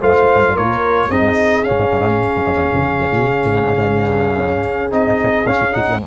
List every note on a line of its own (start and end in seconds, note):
0.00 0.55 A3
0.00 1.10 F4
0.00 0.52 C5
0.00 0.56 F5
0.52 1.09 A#3
0.52 1.06 A#4
0.52 1.10 C#5
1.08 1.63 C4
1.08 1.64 D#4
1.08 5.99 G#4
1.08 1.63 D#5
1.63 2.72 C#4
1.63 4.90 C#4
1.63 4.90 F5
2.73 4.36 C#3
4.37 4.91 C#4
4.90 5.45 C4
4.90 5.45 D#4
4.90 5.46 D#5
5.46 5.99 C#4
5.46 5.72 C#4
5.46 5.73 F5
5.72 5.99 D#4
5.72 5.99 F#5